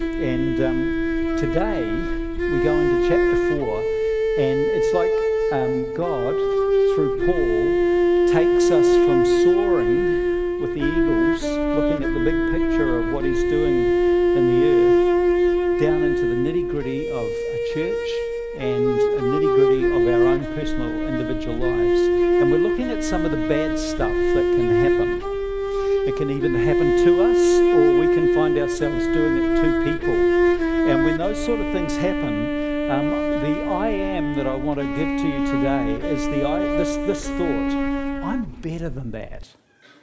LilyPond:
\new Staff \with { instrumentName = "viola" } { \time 4/4 \tempo 4 = 50 e'2 f'4 a'4~ | a'4 g'4 f'2~ | f'4 e'8 d'8 e'4 f'4~ | f'2 ais'4. gis'8 |
g'8 f'8 dis'4 f'4 dis'4 | f'4 g'4 f'2 | e'4 f'8 e'8 d'2~ | d'4 cis'4 d'4 cis'4 | }